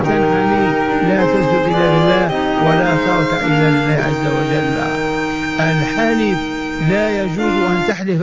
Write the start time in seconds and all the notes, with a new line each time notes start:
0.00 D#3 D#4 G4 A#4
0.56 D#4
0.88 D4
1.16 C4 G#4 C5
1.69 B3 F4 D5
2.26 C4 D#4 G4 D#5
2.56 A#3
2.85 G#3 C5 F5
3.38 A#3 D4 A#4
3.97 D#3 D#4 G5
6.79 D#4
7.36 D4 F4 F5